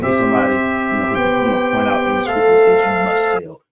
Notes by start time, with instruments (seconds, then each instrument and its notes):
0.00 tuba C4, trombone G4, horn C5, trumpet E5
1.15 tuba B3, trumpet G5
2.25 tuba A3, trombone A4, trumpet F5